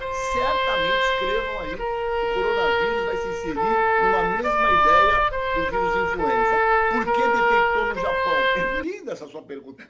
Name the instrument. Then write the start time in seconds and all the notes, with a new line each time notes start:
oboe
0.00 C5
1.78 A#4
3.56 A4
4.43 D5
5.31 C5
5.72 A#4
6.18 A4
7.05 A#4
7.95 C5